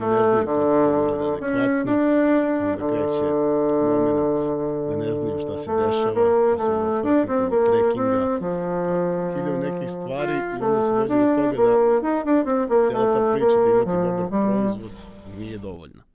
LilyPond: \new Staff \with { instrumentName = "bassoon" } { \time 4/4 \tempo 4 = 130 a4 d2 cis'4 | d'2 d2~ | d1~ | d16 a4 ais4 a4 d'8 c'16~ |
c'16 ais4 c'4 f4.~ f16~ | f2 f'4 a4 | d'4 ais4 dis'8 d'8 c'8 ais8 | a4 ais4 f4 g4 | }